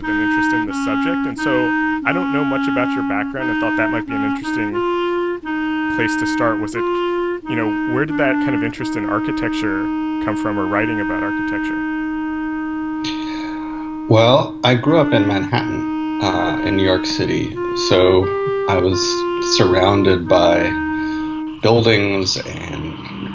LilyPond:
\new Staff \with { instrumentName = "clarinet" } { \time 4/4 \tempo 4 = 89 dis'4 cis'4 dis'4 cis'4~ | cis'4 dis'4 cis'8 dis'8 f'4 | dis'2 f'4 dis'4 | d'4 dis'2.~ |
dis'1~ | dis'2 d'4 dis'4~ | dis'2 f'4 g'4 | f'2 dis'2 | }